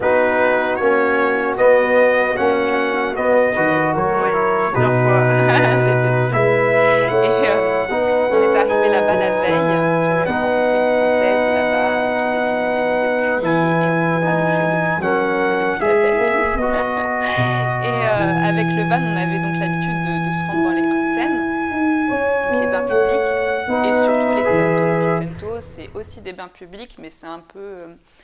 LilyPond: <<
  \new Staff \with { instrumentName = "trumpet" } { \time 4/4 \tempo 4 = 76 b'4 cis''4 dis''4 fis''4 | dis''4 cis''4 b'2 | e''4 fis''2 gis''4~ | gis''4 fis''2.~ |
fis''4 gis''2 fis''4 | e''4 dis''2 gis''4~ | gis''1~ | gis''4 fis''4. e''4. | }
  \new Staff \with { instrumentName = "horn" } { \time 4/4 fis'1~ | fis'8 b'8 ais'4 fis'2 | b'4 cis''4 b'2~ | b'1~ |
b'2. ais'4 | b'1~ | b'1 | cis''2 b'2 | }
  \new Staff \with { instrumentName = "trombone" } { \time 4/4 dis'4 cis'4 b4 cis'4 | b8 fis'4 e'8 dis'2 | e'2 dis'8 cis'8 dis'4 | e'4 dis'2.~ |
dis'4 e'4 dis'4 cis'4 | gis'4 fis'2 e'4~ | e'1~ | e'2 dis'4 gis'4 | }
  \new Staff \with { instrumentName = "tuba" } { \time 4/4 b4 ais4 b4 ais4 | b8 dis8 fis4 b,2 | gis4 a4 b8 a8 gis8 fis8 | e4 b2.~ |
b4 e2 fis4 | gis8 ais8 b4 b,4 e4~ | e2 e'4. dis'8 | cis'8 b8 a4 b4 e4 | }
>>